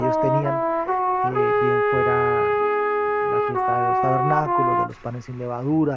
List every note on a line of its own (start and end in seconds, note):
0.00 0.43 D#4
0.43 0.87 E4
0.87 1.32 F#4
1.34 3.54 G#4
3.54 4.44 F#4
4.44 4.89 F4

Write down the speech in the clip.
ellos tenían, eh, bien fuera la fiesta de los tabernáculos, de los panes sin levadura,